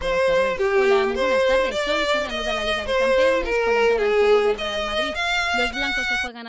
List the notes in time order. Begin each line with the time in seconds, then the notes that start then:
0.01 C5
0.58 G4
1.15 C5
1.71 D5
2.29 D#5
2.85 C5
3.44 A#4
3.98 G#4
4.57 D#5
5.14 F5
5.72 F#5